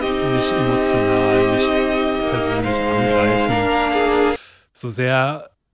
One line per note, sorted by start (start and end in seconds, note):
0.00 2.19 C4
0.00 3.48 D#4
0.00 2.61 G4
0.00 2.61 D#5
2.19 2.63 A#3
2.63 3.51 G#3
2.63 3.47 C5
2.63 4.36 F5
3.47 4.36 A#3
3.47 4.35 D4
3.47 3.91 A#4
3.93 4.36 G#4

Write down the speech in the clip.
nicht emotional, nicht persönlich angreifend. So sehr